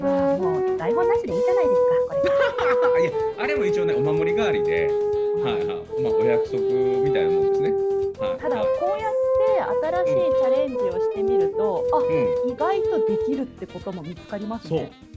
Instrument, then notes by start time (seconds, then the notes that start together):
horn
0.00 C#4
0.38 F#4
0.84 A#4
1.28 B4
2.09 C#5
2.52 B4
3.12 A4
3.36 G#4
5.89 A4
6.48 G4
8.17 C5
8.41 B4
8.58 C5
8.79 D5
9.02 C5
9.64 B4
9.86 C5
10.71 B4
10.93 A4
11.13 G4
11.53 A4
11.73 B4
12.57 A4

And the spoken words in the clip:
うわあもう台本なしでいいじゃないですか、これ。いや、あれも一応ね、お守り代わりで、はいはい。まあ、お約束みたいなもんですね。はい。ただはいこうやって新しいチャレンジをしてみると、あうん。意外とできるってことも見つかりますそうね。。